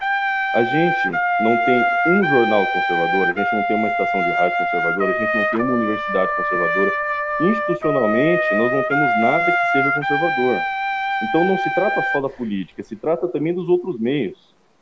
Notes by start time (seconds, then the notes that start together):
0.00 G5
1.12 F5
2.22 G5
3.35 F5
4.98 D#5
5.58 D5
7.81 D#5
8.90 F5
10.01 G5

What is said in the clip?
A gente não tem um jornal conservador, a gente não tem uma estação de rádio conservadora, a gente não tem uma universidade conservadora. Institucionalmente, nós não temos nada que seja conservador. Então, não se trata só da política, se trata também dos outros meios.